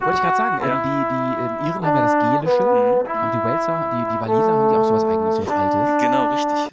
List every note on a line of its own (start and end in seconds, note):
0.00 0.61 F#4
0.61 1.82 E4
1.83 2.44 D4
2.44 3.05 B3
3.05 4.25 E4
4.25 5.47 A3
5.48 6.69 D4